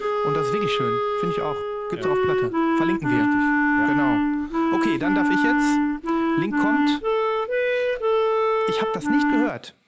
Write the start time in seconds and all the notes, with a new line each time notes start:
0.00 G#4
1.99 F#4
2.49 E4
3.00 D4
4.50 E4
4.98 D4
6.02 E4
6.48 D4
7.00 A4
7.48 B4
8.00 A4
9.01 D4